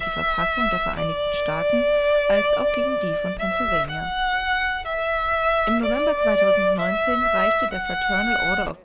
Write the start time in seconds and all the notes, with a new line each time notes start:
0.00 E5
0.96 D5
3.38 E5
3.88 F#5
4.84 E5
5.82 D5
6.78 E5
7.71 F#5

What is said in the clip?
die Verfassung der Vereinigten Staaten als auch gegen die von Pennsylvania. Im November 2019 reichte der Fraternal Order of